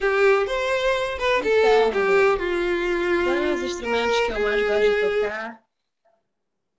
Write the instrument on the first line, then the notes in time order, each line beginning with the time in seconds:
violin
0.00 G4
0.46 C5
1.18 B4
1.43 A4
1.93 G4
2.38 F4
3.83 A#4
4.34 G#4